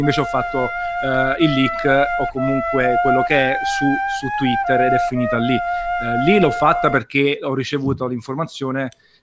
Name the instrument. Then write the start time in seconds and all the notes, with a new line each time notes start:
flute
0.01 F5
1.39 E5
1.84 F5
2.35 E5
2.81 F5
3.28 G5
4.19 G#5
4.44 G5
4.64 F5
5.13 D#5
5.36 F5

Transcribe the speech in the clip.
Invece ho fatto eh, il leak o comunque quello che è su, su Twitter ed è finita lì. Eh, lì l'ho fatta perché ho ricevuto l'informazione